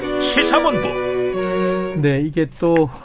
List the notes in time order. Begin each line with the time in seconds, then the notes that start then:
0.00 B3 D4 F#4 D5
0.35 E4 G#4
0.52 A#4
0.68 B2 F#4 B4
1.32 F#3 A#4 C#5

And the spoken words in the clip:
시사본부. 네, 이게 또,